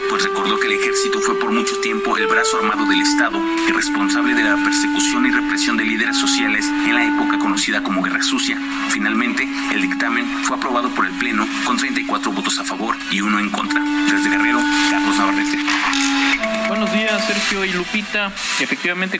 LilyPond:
\new Staff \with { instrumentName = "clarinet" } { \time 4/4 \tempo 4 = 110 g'1 | a'4 d'4 e'4 d'4~ | d'2. cis'4 | d'2 cis'2~ |
cis'1~ | cis'1~ | cis'4 d'2.~ | d'4 cis'4 a2 | }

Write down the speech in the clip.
pues recordó que el ejército fue por mucho tiempo el brazo armado del Estado y responsable de la persecución y represión de líderes sociales en la época conocida como Guerra Sucia. Finalmente, el dictamen fue aprobado por el Pleno con 34 votos a favor y uno en contra. Desde Guerrero, Carlos Navarrete. Buenos días, Sergio y Lupita. Efectivamente,